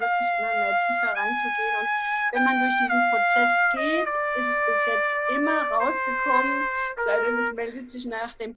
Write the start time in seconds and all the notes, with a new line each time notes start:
0.00 F5
1.15 G#5
2.34 G5
2.89 F5
3.76 D#5
4.05 D5
5.79 C5
6.97 A#4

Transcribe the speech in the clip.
wirklich immer mehr tiefer reinzugehen. Und wenn man durch diesen Prozess geht, ist es bis jetzt immer rausgekommen, sei denn es meldet sich nach dem